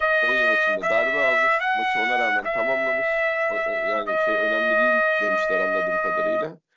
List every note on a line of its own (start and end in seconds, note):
0.00 0.79 D#5
0.81 1.60 E5
1.60 2.41 F#5
2.44 4.06 E5
4.06 6.48 D#5